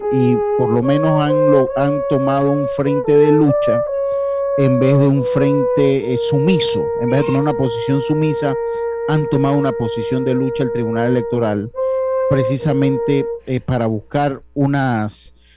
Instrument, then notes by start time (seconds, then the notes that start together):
horn
0.00 G#4
0.82 C#5
1.26 C5
1.66 C#5
2.83 B4
3.04 A4
3.46 D5
3.86 C#5
5.13 B4
5.99 A#4
11.74 C5
12.59 A#4